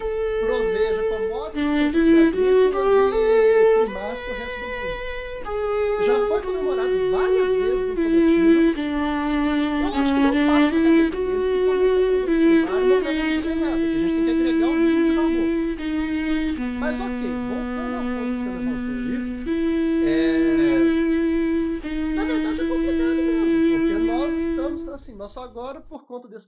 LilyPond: \new Staff \with { instrumentName = "viola" } { \time 4/4 \tempo 4 = 77 a'2 d'8 e'8 fis'8 g'8 | a'4 b'2 gis'4~ | gis'16 fis'2 e'4 d'8.~ | d'8. cis'8 d'8 e'8 fis'4. e'16~ |
e'16 fis'8 dis'8 e'2~ e'8.~ | e'16 dis'4 b2~ b8.~ | b4 e'2. | dis'4 e'2. | }